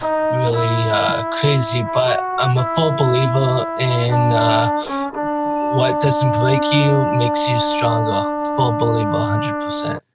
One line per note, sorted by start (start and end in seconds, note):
0.01 0.52 D#4
0.52 2.06 E4
2.06 2.56 F#4
2.56 4.08 E4
4.08 4.85 D4
4.87 5.13 C#4
5.14 9.99 D4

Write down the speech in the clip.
really uh, crazy, but I'm a full believer in uh, what doesn't break you makes you stronger. Full believer, hundred percent.